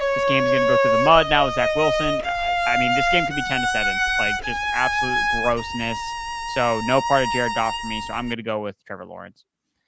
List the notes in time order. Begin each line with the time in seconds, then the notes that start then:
0.00 C#5
1.11 D#5
2.24 F5
3.30 F#5
4.42 G#5
5.57 A#5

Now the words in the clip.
This game is going to go through the mud now with Zach Wilson. I, I mean, this game could be 10 to 7, like just absolute grossness. So, no part of Jared Goff for me. So, I'm going to go with Trevor Lawrence.